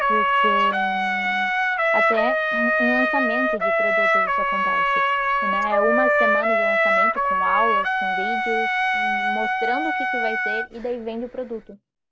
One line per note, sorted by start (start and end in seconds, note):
0.00 0.71 C#5
0.72 1.78 F#5
1.78 2.13 E5
2.16 3.58 D#5
3.60 4.26 E5
4.26 5.69 C#5
5.70 6.42 D5
6.42 7.14 E5
7.15 7.84 C#5
7.84 10.69 F#5